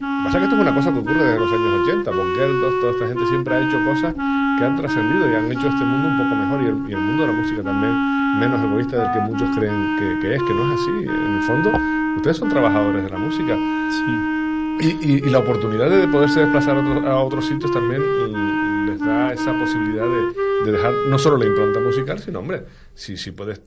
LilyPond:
\new Staff \with { instrumentName = "clarinet" } { \time 4/4 \tempo 4 = 87 cis'4. dis'8 f'4 fis'4~ | fis'8 f'8 dis'4 cis'4 dis'4 | cis'2 dis'4 cis'4~ | cis'4 b8 cis'8 dis'4 f'4 |
dis'2 d'4 dis'4~ | dis'2 gis'4 d'4~ | d'4 dis'8 f'8 g'8 dis'4 d'8 | dis'4 f'8 g'8 gis'4 g'4 | }